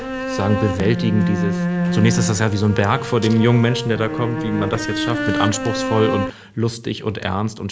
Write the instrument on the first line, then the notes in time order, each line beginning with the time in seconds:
cello
0.00 C4
0.77 F3
2.36 A#3
3.93 D#3
4.77 D#4
5.13 D4
5.52 C4